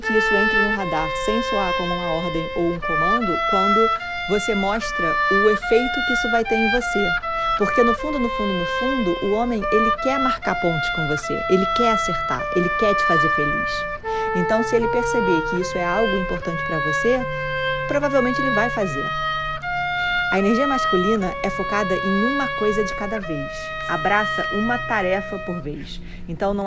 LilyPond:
\new Staff \with { instrumentName = "oboe" } { \time 4/4 \tempo 4 = 75 a'4 c''2~ c''8 d''8 | e''4 f''4 d''4 f''4 | g''8 f''8 e''8 d''8 c''2 | d''8 e''8 f''4 e''4. d''8~ |
d''4. a'4 ais'4 c''8~ | c''8 cis''4 c''4 cis''4 dis''8~ | dis''8 f''4 dis''4 cis''4.~ | cis''4 dis''2. | }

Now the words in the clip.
que isso entre no radar sem soar como uma ordem ou um comando quando você mostra o efeito que isso vai ter em você. Porque no fundo, no fundo, no fundo, o homem, ele quer marcar ponte com você, ele quer acertar, ele quer te fazer feliz. Então, se ele perceber que isso é algo importante para você, provavelmente ele vai fazer. A energia masculina é focada em uma coisa de cada vez. Abraça uma tarefa por vez. Então não